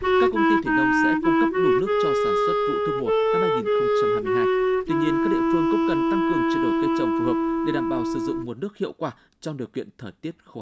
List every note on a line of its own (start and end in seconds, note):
0.01 0.31 F#4
0.32 0.62 E4
0.63 1.20 D#4
1.20 1.50 E4
1.50 1.80 F#4
1.83 3.04 G#4
3.04 3.63 A4
3.63 4.22 G#4
4.22 4.83 F#4
4.86 8.47 E4